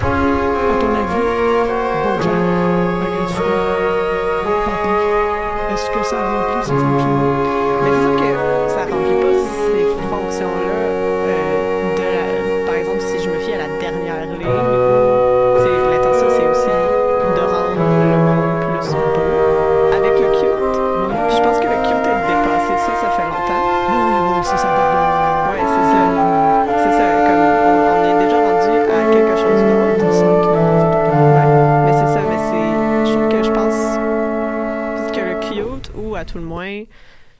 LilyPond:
<<
  \new Staff \with { instrumentName = "flute" } { \time 4/4 \tempo 4 = 54 cis''2. dis''4~ | dis''2 cis''2 | fis''1~ | fis''4 dis''2. |
cis''4 dis''2 f''4~ | f''4 a''4 g''4 a''8 g''8 | f''2 e''4 d''8 e''8 | f''4 e''2. | }
  \new Staff \with { instrumentName = "viola" } { \time 4/4 gis'4 ais'8 c''8 cis''2~ | cis''4 c''4 gis'2 | fis'8 gis'8 ais'2.~ | ais'4 fis'2 gis'4~ |
gis'4 g'2 ais'4~ | ais'4 c''4 d''4 a'4~ | a'1~ | a'1 | }
  \new Staff \with { instrumentName = "trombone" } { \time 4/4 f'4. fis'8 gis'4 ais'4 | gis'4. fis'8 f'4. dis'8 | cis'1~ | cis'4 b2. |
e'4 ais4. c'8 d'8 dis'8 | f'2. e'4 | d'2 cis'4 d'4~ | d'2 cis'2 | }
  \new Staff \with { instrumentName = "double bass" } { \time 4/4 cis'8 c'8 ais4 f4 fis4 | gis2 cis4 cis'8 b8 | ais8 gis8 fis2.~ | fis4 b,4 b8 ais8 gis8 fis8 |
e4 dis2 ais8 c'8 | d'8 dis'8 f'4 b4 cis'4 | d'2 a8 g8 f8 e8 | d4 a2. | }
>>